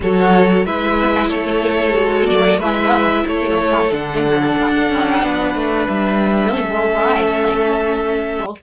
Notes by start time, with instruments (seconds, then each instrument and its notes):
0.01 cello F#3, viola F#4, violin A4 C#5
0.65 cello G#3, viola E4, violin B4 E5
1.28 cello A3, violin A4 C#5
1.94 cello G#3, viola F#4
2.26 cello F#3, violin D5
2.58 cello G#3, viola E4, violin B4 E5
3.26 cello A3, violin A4 C#5
3.91 cello D3, viola D4, violin F#5
4.57 cello D4
4.89 cello C#4
5.22 cello B3, violin B4
5.54 cello A3
5.88 cello G3, violin E5
6.50 cello A3, viola C#4, violin A4